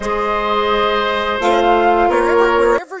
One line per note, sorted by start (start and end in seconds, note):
0.00 1.39 G#3
0.00 1.40 G#4
0.00 2.08 C5
0.00 1.39 D#5
1.40 2.09 A3
1.40 2.78 F4
1.40 2.10 F5
2.08 2.78 A#3
2.08 2.78 A#4
2.08 2.78 C#5